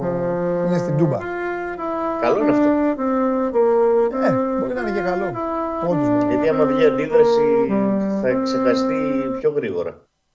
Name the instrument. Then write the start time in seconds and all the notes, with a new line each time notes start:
bassoon
0.00 F3
1.18 F4
1.77 E4
2.38 D4
2.96 C4
3.52 A#3
4.10 C4
4.75 F4
5.33 E4
5.89 D4
6.48 C4
7.09 A#3
7.67 G3
8.26 C4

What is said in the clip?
είναι στην Τούμπα. Καλό είναι αυτό. Ε, μπορεί να είναι και καλό. Όντως μπορεί Γιατί άμα βγει αντίδραση θα ξεχαστεί πιο γρήγορα.